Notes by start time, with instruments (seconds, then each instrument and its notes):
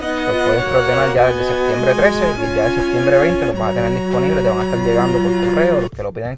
0.00 cello B3, viola D#4, violin D#5 F#5
0.30 viola F4
0.56 viola F#4, violin C#5
0.62 cello A#3
1.17 cello B3, violin D#5 G#5
1.78 cello G#3
2.35 cello C#4, viola F4, violin C#5
3.53 cello F#3, viola F#4, violin A#5
4.71 viola F4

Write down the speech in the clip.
los puedes preordenar ya desde septiembre 13 y el ya de septiembre 20 los vas a tener disponibles, te van a estar llegando por correo, los que lo piden en